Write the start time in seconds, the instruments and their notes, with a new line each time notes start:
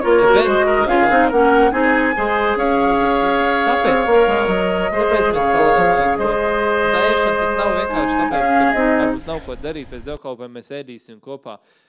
0.00 bassoon A#3, clarinet F4, oboe A#4, flute C#5
0.23 clarinet F#4
0.44 bassoon G#3, oboe C5, flute D#5
0.66 oboe A#4
0.86 bassoon C#4, clarinet F4, oboe G#4, flute F5
1.09 bassoon C4, clarinet D#4
1.28 bassoon A#3, clarinet C#4, oboe A#4, flute F#5
1.70 bassoon C4, clarinet D#4, oboe G#4, flute G#5
2.16 bassoon G#3, clarinet G#4, oboe C5
2.55 bassoon C#4, oboe C#5, flute F5
3.84 bassoon C4
4.06 bassoon A#3, clarinet A#4
4.27 bassoon G#3
4.46 bassoon F#3, flute D#5
4.91 bassoon G#3, clarinet G#4, oboe C5
5.33 bassoon C#3, oboe C#5, flute F5
5.56 bassoon D#3
5.76 bassoon F3
5.97 bassoon C#3
6.16 bassoon G#3, oboe C5, flute D#5
7.88 clarinet D#4, flute G#5
8.30 bassoon C#4, clarinet C#4, oboe G#4, flute F5
8.71 bassoon C4, clarinet D#4, flute D#5